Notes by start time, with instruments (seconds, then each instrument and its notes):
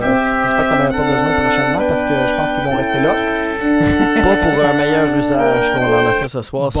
0.00 horn C4, tuba C4, oboe G4, violin E5
0.88 horn D4, oboe A4, violin F#5
1.77 tuba B3, oboe B4, violin G5
2.68 tuba C#4, horn E4, oboe A4
3.59 tuba D4, horn D4, violin F#5
5.37 tuba A#3, oboe A#4, violin G5
5.80 tuba A3, oboe C5